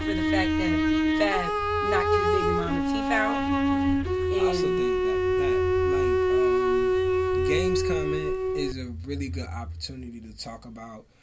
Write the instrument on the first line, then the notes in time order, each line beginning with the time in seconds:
viola
0.00 D#4
1.29 G#4
2.68 C#4
4.05 F#4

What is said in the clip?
for the fact that Fab knocked his baby mama teeth out. Yeah. And I also think that that like um games comment is a really good opportunity to talk about